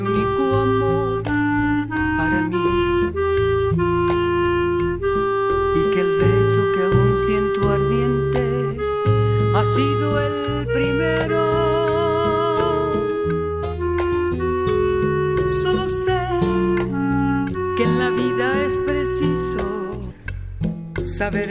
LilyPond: \new Staff \with { instrumentName = "clarinet" } { \time 4/4 \tempo 4 = 96 g'2 d'4 dis'4 | f'4 g'4 f'2 | g'1~ | g'2 gis'2~ |
gis'4 ais'4 gis'2~ | gis'2 f'4 fis'4~ | fis'2 f'4 cis'4 | fis'1 | }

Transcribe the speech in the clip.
único amor para mí. Y que el beso que aún siento ardiente ha sido el primero. Que en la vida es preciso saber